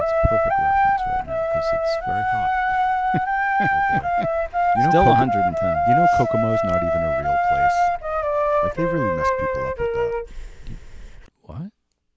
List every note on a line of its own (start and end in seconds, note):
0.00 0.50 E5
0.50 0.97 G5
0.97 1.22 F#5
1.26 2.00 E5
2.00 3.25 F#5
3.25 4.00 G5
4.02 4.22 F5
4.22 4.47 E5
4.53 4.75 F5
4.75 5.25 G5
5.26 5.51 F5
5.51 5.74 E5
5.74 6.23 F5
6.23 7.22 E5
7.22 7.97 F5
8.01 8.22 D#5
8.22 8.72 D5
8.76 9.76 C5
9.76 10.26 A#4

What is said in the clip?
It's a perfect reference right now because it's very hot. Oh boy. You know Still Koko- 110. You know Kokomo's not even a real place. Like they really messed people up with that. what?